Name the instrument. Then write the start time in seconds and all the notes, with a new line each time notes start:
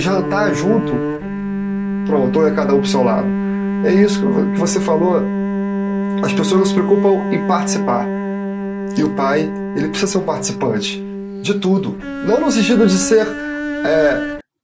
cello
0.00 D3
1.20 G3
12.01 C#4
13.17 D4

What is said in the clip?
jantar junto. Pronto, ou é cada um pro seu lado. É isso que você falou. As pessoas não se preocupam em participar. E o pai, ele precisa ser um participante de tudo. Não no sentido de ser é,